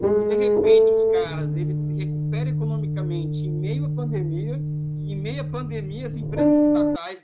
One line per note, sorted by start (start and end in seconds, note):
0.01 0.62 G#3
0.62 1.23 A3
1.23 6.36 D3
6.36 6.96 D4